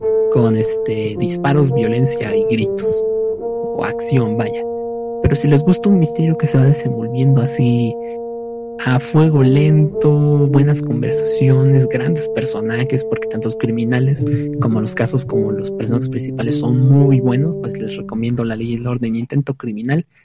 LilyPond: \new Staff \with { instrumentName = "tuba" } { \time 4/4 \tempo 4 = 106 a2 f4 ais4 | a8 g8 a4 ais2~ | ais1~ | ais1~ |
ais8 g4 a4 d4 a8~ | a1~ | a4 d4 fis4 g4 | c4 d4 g2 | }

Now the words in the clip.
con este disparos, violencia y gritos o acción, vaya. Pero si les gusta un misterio que se va desenvolviendo así a fuego lento, buenas conversaciones, grandes personajes, porque tantos criminales como los casos como los personajes principales son muy buenos, pues les recomiendo La Ley y el Orden y Intento Criminal